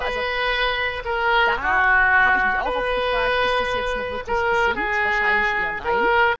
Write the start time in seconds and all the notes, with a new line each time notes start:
0.00 B4
1.05 A#4
1.62 F#4
2.64 B4
4.27 A#4
4.75 G#4
5.84 A#4